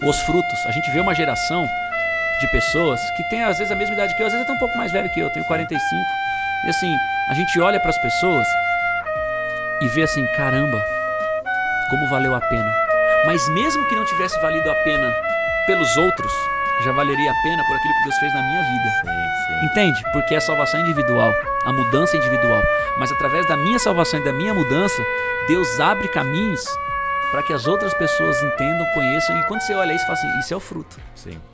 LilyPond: \new Staff \with { instrumentName = "trumpet" } { \time 4/4 \tempo 4 = 63 f''2 e''4 f''4~ | f''2 g''2 | f''4. dis''2~ dis''8 | fis''4 e''8 dis''8 cis''4 dis''4 |
e''4 cis''4 a''4 g''4 | fis''4 e''4 d''8 cis''8 d''4 | cis''4 b'2. | cis''4 d''4 e''4 fis''4 | }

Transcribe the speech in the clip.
os frutos. A gente vê uma geração de pessoas que tem às vezes a mesma idade que eu, às vezes até um pouco mais velho que eu, eu tenho 45. E assim, a gente olha para as pessoas e vê assim, caramba, como valeu a pena. Mas mesmo que não tivesse valido a pena pelos outros, já valeria a pena por aquilo que Deus fez na minha vida. Sim, sim. Entende? Porque é a salvação individual, a mudança individual. Mas através da minha salvação e da minha mudança, Deus abre caminhos para que as outras pessoas entendam, conheçam. E quando você olha isso, fala assim: isso é o fruto. Sim.